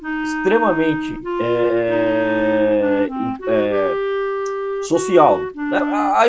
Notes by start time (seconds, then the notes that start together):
0.00 D#4
1.22 F4
1.88 D#4
2.79 D4
3.07 C4
3.38 F#4
3.68 G4
4.90 F#4
5.54 D4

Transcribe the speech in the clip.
extremamente é, social? A